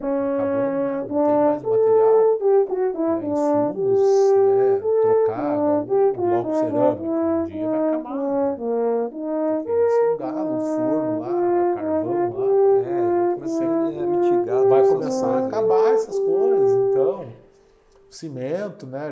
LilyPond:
\new Staff \with { instrumentName = "horn" } { \time 4/4 \tempo 4 = 112 cis'2 d'4 a'4~ | a'8 g'8 fis'8 e'8 d'4 g'4~ | g'4 a'4 d'4 g'8 f'8 | dis'8 d'8 e'4 dis'4 cis'4 |
ais4 dis'4 ais'4 dis'4~ | dis'4 f'4 dis'8 f'8 g'4 | f'4 e'4 f'4 g'4 | c'4 a'4 g'2 | }